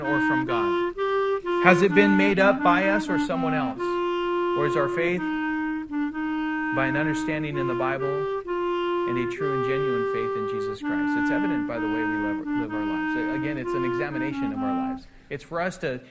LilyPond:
\new Staff \with { instrumentName = "clarinet" } { \time 4/4 \tempo 4 = 128 dis'4 f'4 g'4 f'4 | d'4 c'8 d'8 dis'8 d'8 c'4 | f'2. dis'4~ | dis'8 d'8 dis'2. |
f'4 g'4 f'2 | g'2. d'4~ | d'4 dis'4. d'8 dis'4~ | dis'4 f'4 dis'8 cis'8 c'4 | }